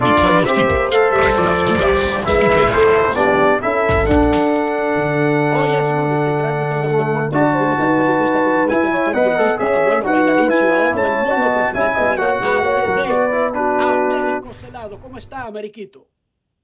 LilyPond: <<
  \new Staff \with { instrumentName = "trumpet" } { \time 4/4 \tempo 4 = 133 d''4 e''4 f''8 e''8 d''4~ | d''4 e''4 c''4 d''4 | e''4 fis''2.~ | fis''1~ |
fis''16 a''2. gis''8.~ | gis''16 fis''4 e''4 fis''4 gis''8.~ | gis''16 a''4.~ a''16 gis''4 fis''4~ | fis''4 d''4 b'2 | }
  \new Staff \with { instrumentName = "horn" } { \time 4/4 a'8 b'8 c''2.~ | c''4 b'4 a'4 g'4 | a'1~ | a'1~ |
a'16 d''8 c''8 b'2~ b'8 cis''16~ | cis''16 dis''4 cis''4 b'4.~ b'16~ | b'16 cis''4 dis''8. e''8 dis''8 cis''8 b'8 | cis''8 ais'8 b'4 fis'2 | }
  \new Staff \with { instrumentName = "trombone" } { \time 4/4 f'4 g'4 a'2 | g'4 e'2 d'4 | e'4 d'2.~ | d'2.~ d'16 a8.~ |
a16 fis'2. e'8.~ | e'16 b'8 a'8 gis'4 fis'4 e'8.~ | e'4 fis'4 e'4 fis'4~ | fis'4. e'8 d'2 | }
  \new Staff \with { instrumentName = "tuba" } { \time 4/4 d'4 c'8 ais8 a8 g8 f4 | g4 gis4 a4 b4 | cis'4 d'2 d4~ | d1~ |
d16 d'4 dis'2 e'8.~ | e'16 b4 cis'4 dis'4 e'8.~ | e'16 cis'4 b8. cis'8 b8 ais8 gis8 | ais8 fis8 b2. | }
>>